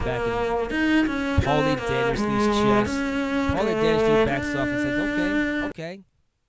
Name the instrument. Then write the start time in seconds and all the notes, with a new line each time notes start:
cello
0.00 A#3
0.70 D#4
1.06 C#4
1.44 C4
1.78 A#3
2.16 G#3
2.85 C#4
3.58 A3
4.28 D4